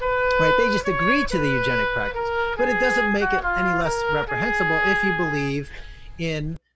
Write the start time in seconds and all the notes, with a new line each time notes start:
0.00 B4
0.84 C#5
1.30 B4
2.14 A#4
2.57 G#4
3.20 F#4
3.42 F4
3.84 A#4
4.27 G#4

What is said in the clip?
right? They just agree to the eugenic practice, but it doesn't make it any less reprehensible if you believe in